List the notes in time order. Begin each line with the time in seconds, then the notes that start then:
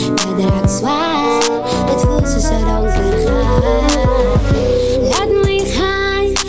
0.01 G#3
0.41 G3
0.82 G#3
1.21 A#3
1.61 B3
2.20 C#4
2.42 D#4
2.60 E4
2.83 F#4
3.23 C#4
3.45 B3
3.63 A#3
3.80 D4
4.04 B3
4.23 G#3
4.41 C#4